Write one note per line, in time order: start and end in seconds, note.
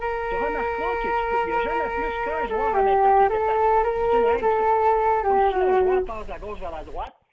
0.00 2.48 A#4
2.49 2.73 A4
2.73 3.29 G4
3.29 3.84 A4
3.84 4.39 A#4
4.41 5.23 A4
5.23 5.50 G4
5.50 6.05 F#4